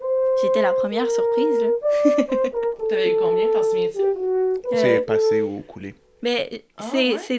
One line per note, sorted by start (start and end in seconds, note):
0.00 0.91 C5
0.91 1.81 A#4
1.81 2.28 D5
2.28 2.51 C5
2.53 2.76 A#4
2.79 3.95 A4
3.95 4.15 G4
4.15 4.61 F#4
4.63 5.07 B4
5.07 5.53 A4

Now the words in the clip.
j'étais la première surprise, là. T'avais eu combien, t'en souviens-tu? C'est Euh, passé ou coulé. ben, Ah, c'est ouais?